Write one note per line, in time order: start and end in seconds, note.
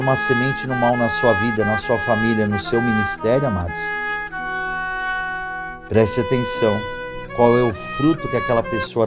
0.00 0.67 G#4
0.69 0.92 G4
0.92 1.59 G#4
1.59 1.81 G4
1.81 2.49 G#4
2.50 2.61 G4
2.64 2.71 F4
2.71 3.17 G4
3.17 3.63 D#4
3.67 4.31 G#4
4.31 5.90 F#4
5.93 7.28 B4
7.28 7.73 C#5
7.73 8.17 D#5
8.17 8.62 C#5
8.63 8.86 C5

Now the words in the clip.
uma semente no mal na sua vida, na sua família, no seu ministério, amados, preste atenção. Qual é o fruto que aquela pessoa